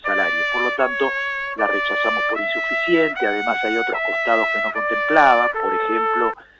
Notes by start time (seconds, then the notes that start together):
0.04 D5
0.78 C#5
1.58 D5
2.35 E5
3.15 F#5
3.94 E5
4.74 D5
5.54 A4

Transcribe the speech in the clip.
salario. Por lo tanto, la rechazamos por insuficiente, además hay otros costados que no contemplaba, por ejemplo,